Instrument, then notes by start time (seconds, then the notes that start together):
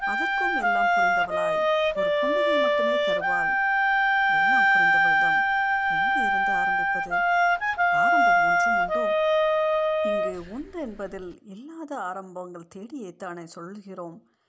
clarinet
0.00 G5
0.61 F5
1.28 D#5
1.94 D5
3.20 G5
7.09 F5
7.59 G#5
7.76 F5
8.88 D#5